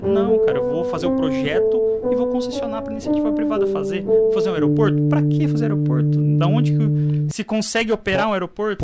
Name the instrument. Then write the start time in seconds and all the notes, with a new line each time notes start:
tuba
0.02 G3
0.25 A3
0.50 B3
1.02 C4
1.51 A3
2.02 B3
2.52 C#4
3.05 D4
3.55 G3
4.06 A3
4.55 D3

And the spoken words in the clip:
Não, cara, eu vou fazer o projeto e vou concessionar para iniciativa privada fazer. Fazer um aeroporto? Para que fazer aeroporto? Da onde que se consegue operar um aeroporto?